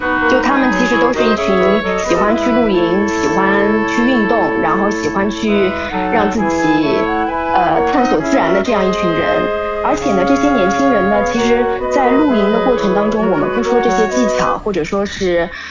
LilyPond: <<
  \new Staff \with { instrumentName = "flute" } { \time 4/4 \tempo 4 = 132 b'2 cis''8 dis''8 e''4 | dis''4 e''4 cis''2~ | cis''1 | e''4 fis''4 gis''4 e''8 fis''8 |
gis''4 fis''4 e''4 dis''4~ | dis''2 f''2~ | f''4 fis''4 dis''4 e''8 dis''8 | cis''2 fis''4 dis''4 | }
  \new Staff \with { instrumentName = "oboe" } { \time 4/4 fis'4 gis'4. c''8 cis''4~ | cis''8 c''16 a'16 b'4 a'2~ | a'1 | b'4 a'4 gis'4 cis''4 |
b'4 cis''8 dis''8 gis'8 ais'8 c''4~ | c''2 cis''2~ | cis''2 b'2~ | b'4 ais'8 b'8 cis''4. b'8 | }
  \new Staff \with { instrumentName = "clarinet" } { \time 4/4 dis'2 e'8 fis'8 gis'4 | a'8 gis'16 fis'16 e'2.~ | e'1~ | e'4 dis'4 e'2~ |
e'4. dis'8 e'8 fis'8 gis'4~ | gis'1~ | gis'4 fis'2 gis'4~ | gis'4 fis'2. | }
  \new Staff \with { instrumentName = "bassoon" } { \time 4/4 b8 ais8 gis8 fis8 e8 dis8 cis8 e8 | fis8 b8 gis8 e8 a2~ | a1 | gis4 fis4 e4 a4 |
e'4 ais8 c'8 cis'4 gis4~ | gis2 cis'2~ | cis'8 b8 ais4 b8 ais8 gis8 fis8 | e4 fis8 gis8 ais8 fis8 b4 | }
>>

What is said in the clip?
就他们其实都是一群喜欢去露营、喜欢去运动，然后喜欢去让自己呃探索自然的这样一群人。而且呢，这些年轻人呢，其实，在露营的过程当中，我们不说这些技巧，或者说是，